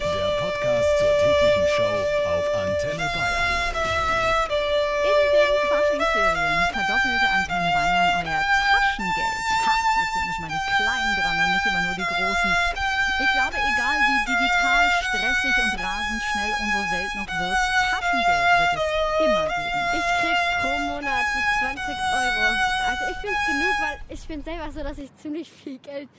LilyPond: \new Staff \with { instrumentName = "violin" } { \time 4/4 \tempo 4 = 80 d''1 | f''4 e''4 d''2 | e''8 f''8 g''4 f''4 g''4 | a''2 g''2 |
f''4 g''4 gis''4 f''4 | fis''4 gis''2 fis''4 | f''4 dis''4 f''2 | gis''4 fis''2 gis''4 | }